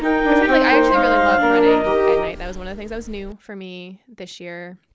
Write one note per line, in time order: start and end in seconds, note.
0.00 0.23 D#4
0.00 1.37 D#4
0.00 0.48 A#4
0.00 0.92 G5
0.24 0.46 D4
0.46 0.69 C4
0.46 1.41 C5
0.69 0.91 A#3
0.91 1.37 G#3
0.91 1.61 F5
1.37 1.84 A#3
1.37 1.83 D4
1.37 2.32 A#4
1.64 2.32 D#5
1.84 2.29 D#3
1.84 2.30 G4